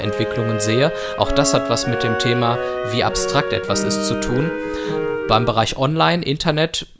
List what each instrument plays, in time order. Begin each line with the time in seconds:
0.00 double bass G#3, clarinet G#4 C5 D#5
1.21 double bass C#4, clarinet C#5 E5
1.81 double bass A#3, clarinet F#4 F#5
2.44 double bass B3, clarinet D#5
2.73 clarinet B4
3.05 double bass F#3, clarinet A#4 C#5
3.66 double bass G3, clarinet D#4 D#5
4.29 double bass G#3, clarinet B4
4.59 clarinet G#4
4.88 double bass D#3, clarinet A#4
5.19 clarinet G4